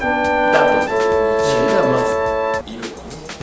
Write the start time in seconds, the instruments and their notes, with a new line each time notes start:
0.00 tuba B3, trombone D4, horn B4, trumpet G5
0.86 tuba A3, trombone E4, horn C#5, trumpet A5